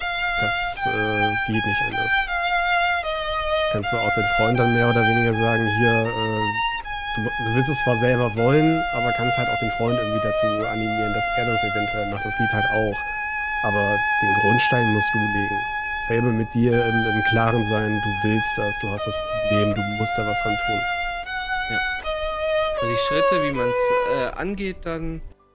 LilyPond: \new Staff \with { instrumentName = "violin" } { \time 4/4 \tempo 4 = 79 f''4 g''4 gis''8 g''8 f''4 | dis''4 f''4 g''4 gis''4 | ais''4 gis''2 f''4~ | f''4 dis''4 f''2 |
g''4 gis''2.~ | gis''2 g''4 gis''4~ | gis''4 dis''4 f''2 | fis''4 dis''4 cis''4 b'4 | }